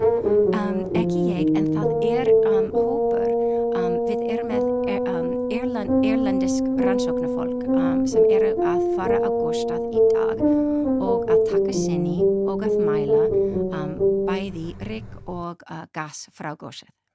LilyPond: \new Staff \with { instrumentName = "tuba" } { \time 4/4 \tempo 4 = 133 ais8 gis8 fis4 f4 dis4 | ais4 a4 ais2~ | ais2 b2~ | b4 c'2 b4~ |
b4 c'4 a4 f'4 | ais2 a4 d'4 | c'8 ais8 a8 g8 f4 g4 | gis4 a8 g8 fis4 g4 | }